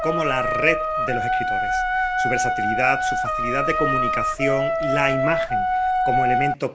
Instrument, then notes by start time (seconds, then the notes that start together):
flute
0.00 D#5
1.07 F#5
3.25 D#5
4.38 E5
5.48 F#5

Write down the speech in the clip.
como la red de los escritores. Su versatilidad, su facilidad de comunicación, la imagen como elemento